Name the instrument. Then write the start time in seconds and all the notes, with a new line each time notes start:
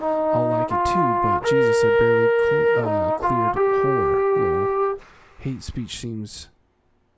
trombone
0.00 D#4
0.70 F4
1.43 A#4
2.84 D#4
3.21 F4
3.55 G4